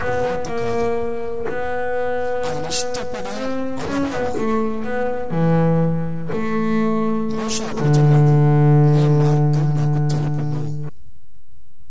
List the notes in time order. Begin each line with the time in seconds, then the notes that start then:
0.00 B3
0.47 A#3
1.49 B3
3.34 C4
3.87 C#4
4.10 B3
4.37 A3
4.84 B3
5.31 E3
6.32 A3
7.79 D3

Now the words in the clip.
రోడ్డు కాదు. ఆయన ఇష్టపడే అనుభవాలు. మోష అడుగుతున్నాడు నీ మార్గం నాకు తెలుపుము.